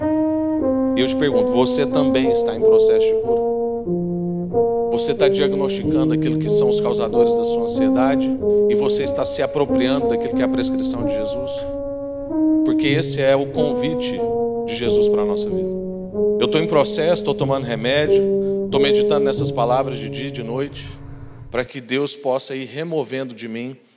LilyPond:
\new Staff \with { instrumentName = "tuba" } { \time 4/4 \tempo 4 = 93 dis'4 c'4 b4 c'8 ais8 | a4 ais4 f4 ais4 | g4 dis4 gis4 ais4 | c'4 gis4 cis'4 c'8 ais8 |
c'4 cis'2 dis'4 | cis4 b4 ais4 gis4 | fis4 gis2 cis4 | g4 gis4 cis2 | }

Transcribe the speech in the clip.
E eu te pergunto, você também está em processo de cura? Você está diagnosticando aquilo que são os causadores da sua ansiedade e você está se apropriando daquilo que é a prescrição de Jesus? Porque esse é o convite de Jesus para a nossa vida. Eu estou em processo, estou tomando remédio, estou meditando nessas palavras de dia e de noite, para que Deus possa ir removendo de mim